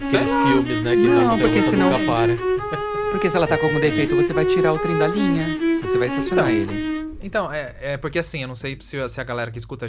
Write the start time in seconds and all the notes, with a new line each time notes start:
0.00 C#4
0.65 D#4
0.84 F4
1.31 D#4
1.73 C#4
1.93 D#4
2.16 F4
2.38 F#4
2.58 G#4
3.46 A#4
3.88 D#4
4.08 F4
4.30 F#4
4.74 G#4
5.16 C#4
5.39 D#4
5.60 E4
5.83 F#4
6.05 C#4
6.26 F#4
6.44 E4
6.69 D#4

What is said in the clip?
Aqueles Sei filmes, né? Que Não, na porque senão- nunca para. Porque se ela tá com algum defeito, você vai tirar o trem da linha. Você vai estacionar Então, ele. Então, é, é porque assim, eu não sei se, se a galera que escuta a